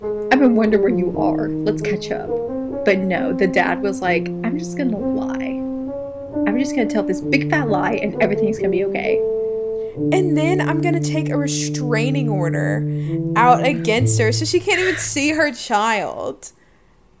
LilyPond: \new Staff \with { instrumentName = "tuba" } { \time 4/4 \tempo 4 = 133 gis4. g8 f8 dis4. | gis4 ais8 c'8 cis'4 c'4~ | c'4 f2 c'4~ | c'4 cis'4 d'2 |
d4 d'8 cis'8 b8 a8 g4 | a2 d2~ | d1~ | d4 e2 a,4 | }